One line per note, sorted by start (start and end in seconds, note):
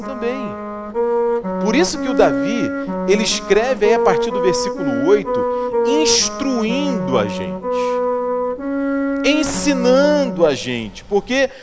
0.00 0.93 G#3
0.93 1.40 A#3
1.42 1.90 F#3
1.91 2.86 C#4
2.86 3.29 F#3
3.29 3.76 G#3
3.82 4.28 A#3
4.28 4.74 B3
4.74 5.21 C#4
5.24 5.71 B3
5.71 6.18 A#3
6.19 6.66 G#3
6.66 7.61 F#3
7.61 8.56 B3
8.57 9.52 C#4
9.53 10.48 F#3